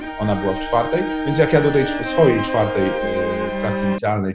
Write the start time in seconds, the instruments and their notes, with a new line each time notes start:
0.00 viola D#4, cello D#4, violin A#4 G5
1.53 cello D4
2.03 cello C4, violin C5
2.53 cello A#3
3.01 cello G#3
3.51 cello G3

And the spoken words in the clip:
ona była w czwartej, więc jak ja do tej swojej czwartej y, klasy licealnej,